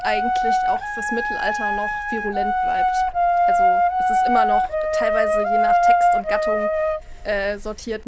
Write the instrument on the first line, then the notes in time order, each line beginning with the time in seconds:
flute
0.00 F#5
0.80 G#5
2.32 F#5
3.13 F5
3.89 F#5
4.69 D#5
5.44 F5
6.23 D#5